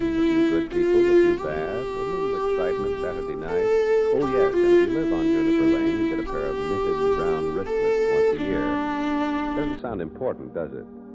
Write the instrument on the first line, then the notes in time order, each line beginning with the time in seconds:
viola
0.00 E4
0.71 F4
1.37 G4
3.48 A4
4.21 G4
4.53 F4
4.87 E4
6.26 G4
7.66 A4
8.37 D4